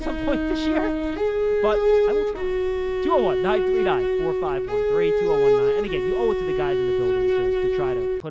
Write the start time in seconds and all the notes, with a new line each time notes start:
0.00 D#4
1.16 G#4
2.36 F#4
4.68 G#4
5.86 F#4